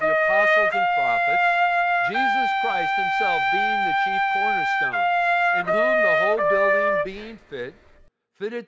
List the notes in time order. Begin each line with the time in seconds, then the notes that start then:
0.00 D#5
0.71 F5
2.13 G5
4.92 F5
5.66 D#5
6.38 D5